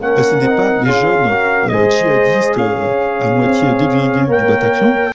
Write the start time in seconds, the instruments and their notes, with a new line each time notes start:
0.00 tuba A#3, trombone C#4, horn A#4, trumpet F#5
0.40 tuba C4, trombone D#4
0.84 tuba C#4, trombone F4, horn G#4, trumpet F5
1.26 trombone F#4, horn A#4
1.69 tuba G#3, trombone G#4, horn C5, trumpet D#5
2.56 tuba C#4, horn C#5, trumpet F5
3.43 tuba C4
4.27 tuba A#3, trombone A#4, trumpet G5